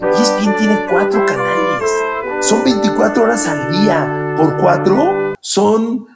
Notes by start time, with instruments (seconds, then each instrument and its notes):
0.00 tuba G3, trombone B3, horn D4, trumpet G4
0.43 tuba F#3, trombone D4, horn A4, trumpet D5
0.87 tuba G3, horn G4, trumpet B4
1.12 trombone E4, trumpet C5
1.34 trombone F4, horn B4, trumpet D5
1.78 tuba A3, trombone E4, horn A4, trumpet C5
2.20 tuba B3, horn G4, trumpet B4
2.28 trombone D4
2.45 tuba C4
2.68 tuba D4, trumpet A4
3.12 horn F#4
3.39 horn E4
3.59 tuba D3, horn F#4
4.92 tuba G3, horn G4, trumpet B4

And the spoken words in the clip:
ESPN tiene cuatro canales. Son 24 horas al día. Por cuatro son